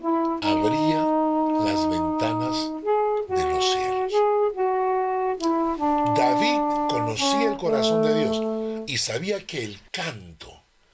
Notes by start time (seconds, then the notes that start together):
0.00 E4
0.40 D#4
2.83 G#4
3.25 F#4
4.09 G#4
4.52 F#4
5.37 E4
5.76 D4
7.15 C#4
7.61 A3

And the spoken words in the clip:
abría las ventanas de los cielos. David conocía el corazón de Dios y sabía que el canto